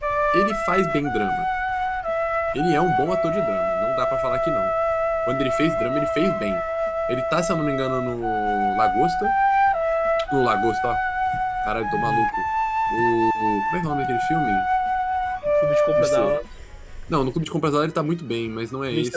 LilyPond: \new Staff \with { instrumentName = "flute" } { \time 4/4 \tempo 4 = 117 d''4 e''4 fis''2 | e''4 fis''4 e''2~ | e''1~ | e''1 |
fis''2 g''4 e''4 | fis''2. gis''4 | a''2. fis''4~ | fis''2 d''2 | }